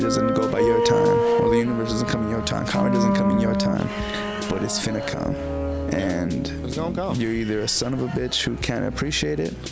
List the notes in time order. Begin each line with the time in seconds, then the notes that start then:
0.00 C4
0.55 A#3
1.65 G#3
2.72 G3
3.77 G#3
4.82 C#3